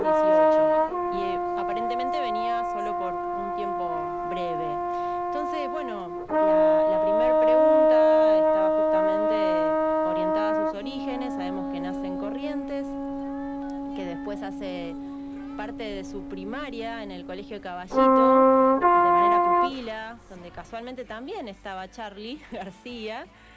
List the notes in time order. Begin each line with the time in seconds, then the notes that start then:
0.00 D#4
0.89 F4
6.30 D#4
10.74 C#4
17.92 C4
18.81 F4